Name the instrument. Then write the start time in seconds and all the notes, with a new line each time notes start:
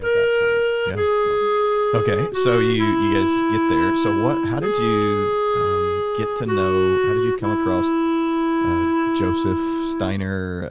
clarinet
0.02 A#4
0.94 G#4
2.32 F#4
2.77 E4
4.59 G#4
6.45 F#4
7.40 E4